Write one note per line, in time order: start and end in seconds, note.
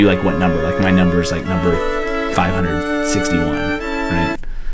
0.00 1.46 C#3
0.00 1.44 F4
0.00 1.45 G#4
0.00 1.44 C#5
1.44 1.71 A3
1.44 1.73 C#4
1.44 4.35 A4
1.44 2.61 E5
1.71 2.00 B3
1.78 2.02 D4
2.02 2.32 C#4
2.02 2.31 E4
2.32 2.62 A3
2.32 2.63 C#4
2.63 3.79 D4
2.63 3.52 F#5
3.53 3.80 G5
3.79 4.35 C#4
3.79 4.35 E4
3.79 4.35 A5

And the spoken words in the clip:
you like what number? Like my number is like number five hundred sixty one, right?